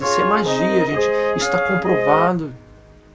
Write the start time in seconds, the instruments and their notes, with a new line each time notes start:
0.00 tuba C#4, trombone F4, horn G#4, trumpet C#5
0.44 tuba C4, trombone D#4, trumpet D#5
0.68 horn A#4
0.91 tuba G#3, trombone G#4, horn C5
1.37 tuba C#4, horn C#5, trumpet F5
1.84 tuba G#3, horn C5, trumpet D#5
2.06 trombone F#4